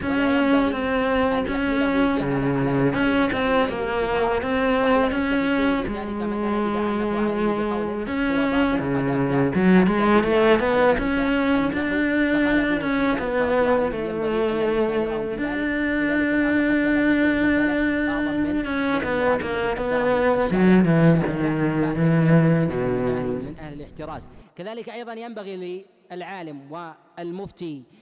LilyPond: \new Staff \with { instrumentName = "cello" } { \time 4/4 \tempo 4 = 82 cis'4 c'4 cis'4 cis4 | cis'8 c'8 ais4 c'4 cis'4 | gis2. cis'4 | cis4 fis8 gis8 a8 b8 cis'4 |
d'4. cis'8 b4 a4~ | a4 d'2.~ | d'4. cis'8 b8 ais8 b4 | fis8 e8 dis4 e4 b,4 | }